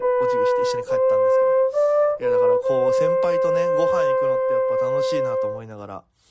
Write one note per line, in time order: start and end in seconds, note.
0.00 0.87 B4
0.87 1.73 C5
1.73 2.16 D5
2.20 2.62 B4
2.62 5.64 C5